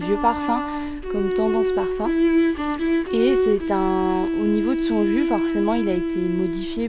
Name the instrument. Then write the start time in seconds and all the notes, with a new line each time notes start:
viola
0.00 D4
1.03 F#4
2.04 E4
2.57 D4
2.79 E4
3.06 F#4
3.60 E4